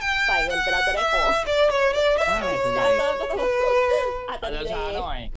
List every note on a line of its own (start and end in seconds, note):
0.00 0.48 G5
0.50 0.96 F#5
0.96 1.44 E5
1.46 1.70 D5
1.70 1.93 C#5
1.93 2.17 D5
2.17 2.41 E5
2.41 3.36 C#5
3.36 4.32 B4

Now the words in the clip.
จ่ายเงินไปแล้วจะได้ของ ได้แหละส่วนใหญ่ Kickstarter ก็จะ อาจจะอาจจะดีเลช้ายหน่อย